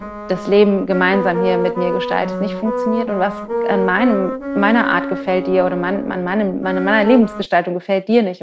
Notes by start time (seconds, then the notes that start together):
0.00 G#3
0.88 C#4
1.09 B3
1.32 A#3
1.74 B3
2.22 F#3
2.63 B3
3.05 G#3
3.47 A#3
3.96 C4
4.39 C#4
5.25 C#3
6.60 C#4
7.03 A3
7.20 G#3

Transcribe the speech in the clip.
das Leben gemeinsam hier mit mir gestaltest, nicht funktioniert und was an meinem, meiner Art gefällt dir oder mein, an meinem, meiner, meiner Lebensgestaltung gefällt dir nicht.